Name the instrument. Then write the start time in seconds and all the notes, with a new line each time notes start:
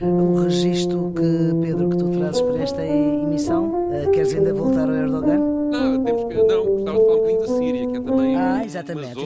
tuba
0.00 F3
1.14 E3
1.72 F3
2.32 B3
2.59 C#4
2.87 D4
3.47 E4
3.72 F4
4.04 G4
4.35 G3
4.62 C4
5.22 D4
5.78 C4
6.04 A#3
6.35 A3
6.63 G3
6.93 A3
7.47 B3
8.07 C4